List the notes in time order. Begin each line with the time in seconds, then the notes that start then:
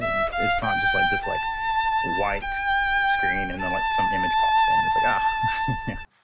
0.00 E5
0.32 F5
0.62 G5
1.22 A5
2.41 G5
3.58 A5